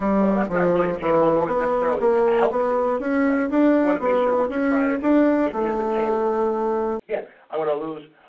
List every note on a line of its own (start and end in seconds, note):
0.00 0.48 G3
0.48 0.98 F3
1.00 1.46 E3
1.46 1.96 B3
2.00 2.50 A#3
2.50 2.99 B3
2.99 3.49 C#4
3.50 3.99 D4
3.99 4.48 B3
4.48 4.98 C#4
5.02 5.52 D4
5.52 7.00 A3